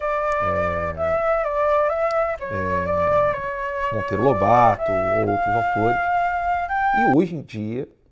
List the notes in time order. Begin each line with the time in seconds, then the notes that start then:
0.00 D5
0.96 E5
1.44 D5
1.89 E5
2.39 C#5
2.85 D5
3.33 C#5
4.27 D5
4.77 E5
5.26 F5
6.68 G5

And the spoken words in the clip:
é, é, Monteiro Lobato, outros autores. E hoje em dia